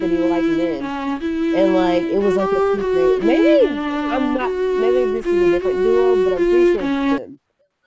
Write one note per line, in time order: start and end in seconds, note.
0.00 0.79 E4
0.79 1.19 C#4
1.20 2.20 E4
2.21 2.39 F#4
2.39 2.79 G4
2.80 3.20 F#4
3.22 3.59 E4
3.59 4.39 D4
4.40 5.20 F#4
5.24 5.60 F4
5.60 6.37 F#4
6.37 6.77 F4
6.79 7.18 C#4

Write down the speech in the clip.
that he liked men and like it was like a secret maybe I'm not maybe this is a different duo but I'm pretty sure it's them.